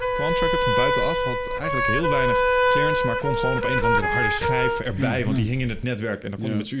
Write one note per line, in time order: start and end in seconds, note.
0.00 1.61 B4
1.62 2.02 C#5
2.02 3.23 B4
3.23 3.61 A#4
3.61 3.81 B4
3.81 4.01 A#4
4.01 4.41 G#4
4.41 4.81 A#4